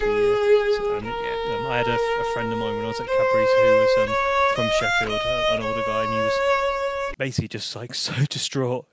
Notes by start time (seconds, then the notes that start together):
0.00 G#4
1.04 A#4
3.07 C5
4.07 C#5
4.55 D#5
4.80 F5
5.09 D#5
5.60 C#5